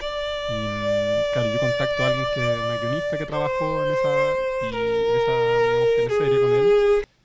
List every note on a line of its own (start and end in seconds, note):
0.00 3.28 D5
3.32 4.71 C5
4.71 6.09 A#4
6.09 7.02 G#4